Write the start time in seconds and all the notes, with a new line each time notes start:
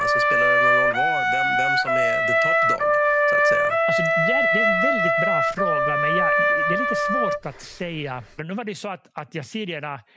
0.00 D5
0.93 F#5
1.86 E5
2.79 D5
3.70 E5
5.57 D5